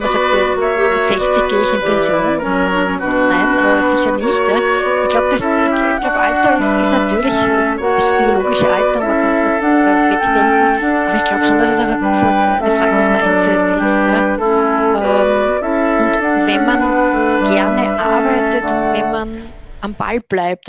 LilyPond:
<<
  \new Staff \with { instrumentName = "flute" } { \time 4/4 \tempo 4 = 100 d''4 e''4 d''8 cis''8 d''4 | cis''4 b'2 cis''4 | d''4 e''4 fis''4 e''4~ | e''4 fis''4 d''4 e''4 |
fis''4 g''4 fis''2 | g''4 e''4 d''4 b'4 | a'4 d''4 e''4 fis''4~ | fis''4 e''2 fis''4 | }
  \new Staff \with { instrumentName = "oboe" } { \time 4/4 b'4 cis''4 b'2 | ais'4 fis'2 cis''4~ | cis''8 b'8 a'8 g'8 fis'4 b'4 | a'4 cis''4 b'4 a'4~ |
a'1 | b'4 a'2 g'4 | e'4 b'4 a'2 | b'2 a'2 | }
  \new Staff \with { instrumentName = "clarinet" } { \time 4/4 fis'4~ fis'16 g'16 fis'4. g'8 e'8 | cis'8 d'16 cis'16 d'2 fis'4~ | fis'4 e'4 d'2 | cis'4 fis'2 e'4 |
d'4 cis'4 d'2~ | d'4 cis'4 d'2 | cis'4 fis'4 e'4 d'4~ | d'2 cis'4 a4 | }
  \new Staff \with { instrumentName = "bassoon" } { \time 4/4 b4 ais4 b4 e4 | fis4 b,4 b4 ais4 | b4 cis'4 d'4 g4 | a4 ais4 b4 cis'4 |
d'4 a4 d'4 d4 | g4 a8 g8 fis4 g4 | a4 b4 cis'4 d'8 cis'8 | b8 a8 g4 a4 d4 | }
>>